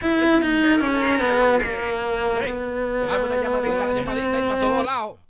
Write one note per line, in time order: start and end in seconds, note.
0.01 0.42 E4
0.42 0.80 D#4
0.80 1.19 C#4
1.19 1.60 B3
1.62 2.43 A#3
2.45 4.05 B3
4.05 4.85 C4